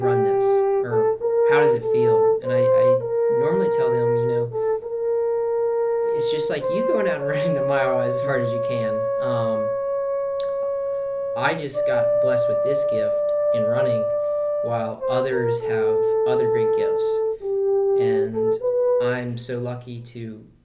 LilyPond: \new Staff \with { instrumentName = "horn" } { \time 4/4 \tempo 4 = 100 g'4. a'8 ais'4 a'4 | c''4 ais'2~ ais'8 a'8 | ais'2. c''4 | cis''1~ |
cis''2.~ cis''8 d''8~ | d''1~ | d''4 c''8 ais'8 a'2~ | a'4 g'4. a'8 b'4 | }